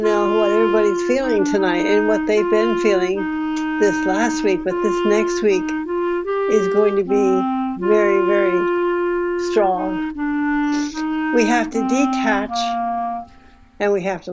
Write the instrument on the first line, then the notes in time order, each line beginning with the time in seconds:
clarinet
0.00 F4
1.19 D#4
1.37 D4
1.56 D#4
2.33 F4
3.13 D#4
4.67 F4
5.45 D#4
5.85 F4
6.23 G4
7.05 C4
7.79 F4
9.72 D#4
10.14 D4
10.91 D#4
11.69 C4
12.46 A#3